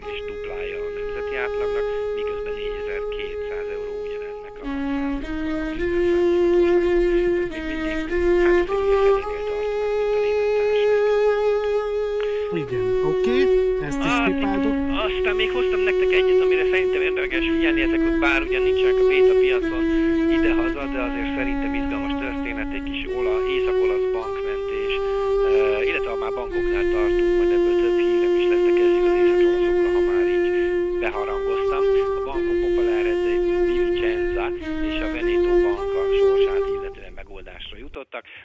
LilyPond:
\new Staff \with { instrumentName = "viola" } { \time 4/4 \tempo 4 = 52 gis'1 | cis'8 dis'8 f'4. dis'8 f'8 g'8 | gis'2. fis'4 | cis'4 fis'2 e'4 |
fis'4 e'4 cis'2 | fis'4 g'2 f'4~ | f'2. g'4 | f'2 dis'8 f'8 g'4 | }